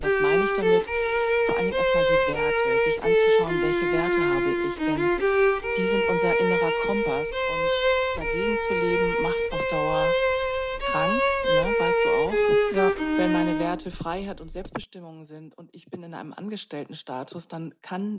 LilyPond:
\new Staff \with { instrumentName = "violin" } { \time 4/4 \tempo 4 = 139 g'4. a'8 ais'2 | c''4. ais'4. a'4 | f'2. dis'8 f'8 | g'4 ais'2.~ |
ais'4 c''2 ais'4~ | ais'2 c''2~ | c''4 cis''4. c''8 ais'4~ | ais'8 gis'4 g'8 dis'2 | }